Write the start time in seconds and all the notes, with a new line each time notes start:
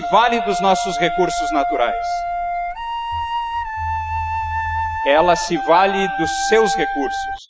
0.00 F5
2.75 A#5
3.64 A5
5.53 G5